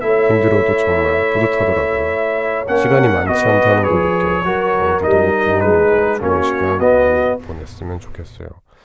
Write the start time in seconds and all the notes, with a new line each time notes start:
0.00 A3 E4 C#5 E5
2.67 A#3 C#4 F#5
3.26 B3 F#4 B4 D#5
3.83 F3 G#4 C#5
4.43 F#3 F#4 A#4
5.01 G3 D#4 D#5
5.60 G#3 G#4 B4
6.19 A#3 C#4 F#4 C#5
6.79 B3 D#5